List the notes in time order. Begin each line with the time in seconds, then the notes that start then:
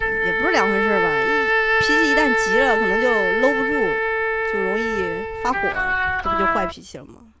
0.00 A4
5.52 G4
5.74 F#4
6.24 E4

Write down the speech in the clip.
也不是两回事儿吧。一脾气一旦急了，可能就搂不住，就容易发火儿，这不就坏脾气了吗？